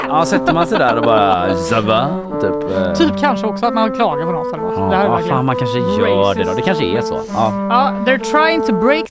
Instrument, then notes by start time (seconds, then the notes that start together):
bassoon
0.00 C3
0.87 D3
1.36 E3
1.81 F#3
2.29 D3
2.71 G3
3.62 C4
4.08 B3
4.55 A3
5.45 B3
6.33 A3
7.27 G3
8.18 A3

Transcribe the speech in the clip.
Ja, sätter man sig där och bara ça va? Typ. eh, Typ kanske också att man klagar på något eller vad. Ja, Det här är ja, verkligen fan man kanske gör det då. Det kanske är så. Ja. Ja, they're trying to break